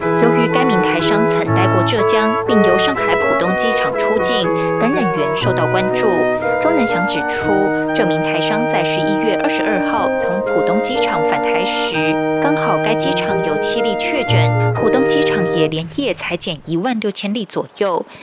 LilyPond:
<<
  \new Staff \with { instrumentName = "trumpet" } { \time 4/4 \tempo 4 = 122 b'2. a'4 | cis''4 dis''4 e''4 dis''4 | e''8 dis''8 cis''2 b'4 | dis''4 f''4. fis''4. |
g''1~ | g''4~ g''16 f''2~ f''8.~ | f''16 g''2.~ g''8. | f''2 dis''2 | }
  \new Staff \with { instrumentName = "horn" } { \time 4/4 gis'4 a'4 gis'4 e'4 | a'2 b'8 cis''8 b'4~ | b'2 ais'4 fis'4~ | fis'4 b'4 ais'2~ |
ais'1~ | ais'16 c''2 ais'4.~ ais'16~ | ais'1~ | ais'8 f'8 ais'8 gis'8 g'2 | }
  \new Staff \with { instrumentName = "trombone" } { \time 4/4 e'4 fis'4 e'4 cis'4 | e'4 fis'4 e'8 cis'8 fis'4 | e'8 fis'8 gis'4 fis'8 e'8 dis'4~ | dis'2 d'4 dis'4~ |
dis'1~ | dis'2~ dis'16 d'4.~ d'16~ | d'16 dis'2.~ dis'8.~ | dis'4 d'4 ais2 | }
  \new Staff \with { instrumentName = "tuba" } { \time 4/4 e4. dis8 e4 a,4 | a4 gis8 fis8 gis8 ais8 b8 ais8 | gis8 fis8 e4 fis4 b,4 | b4 ais8 gis8 ais4 dis4~ |
dis2~ dis16 dis'4. d'16~ | d'16 c'8 ais8 gis4 ais4.~ ais16~ | ais16 dis2~ dis16 f8 g8 gis8 | ais4 ais,4 dis2 | }
>>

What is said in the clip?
由于该名台商曾待过浙江，并由上海浦东机场出境，感染源受到关注。庄仁祥指出，这名台商在十一月二十二号从浦东机场返台时。刚好该机场有七例确诊，浦东机场也连夜裁减一万六千例左右，